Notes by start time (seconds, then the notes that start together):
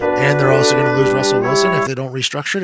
0.00 B3 D4 F#4 B4
0.47 A3
0.93 G3 G4
1.41 E4 C#5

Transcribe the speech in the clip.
And they're also going to lose Russell Wilson if they don't restructure it.